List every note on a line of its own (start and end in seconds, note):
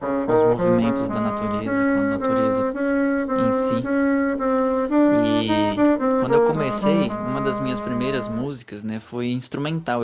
0.01 0.27 C#3
0.27 0.54 D#3
0.57 0.81 F3
0.81 1.08 C#3
1.08 1.62 G#3
1.64 2.19 C#4
2.19 2.73 C4
2.73 3.27 C#4
3.27 3.81 C4
3.83 4.37 C#4
4.38 4.89 C4
4.89 5.43 D4
5.47 5.74 D#4
5.75 5.99 D4
5.99 6.26 C4
6.28 6.54 A#3
6.54 6.80 G#3
6.80 7.07 G3
7.07 8.44 G#3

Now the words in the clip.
com os movimentos da natureza, com a natureza em si. E quando eu comecei, uma das minhas primeiras músicas, né, foi instrumental.